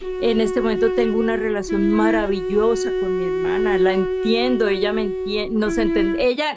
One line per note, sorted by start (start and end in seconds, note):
0.01 1.68 F#4
1.68 2.24 E4
2.24 5.64 F#4
5.65 6.22 E4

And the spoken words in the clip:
en este momento tengo una relación maravillosa con mi hermana, la entiendo, ella me entiende, nos entiende, ella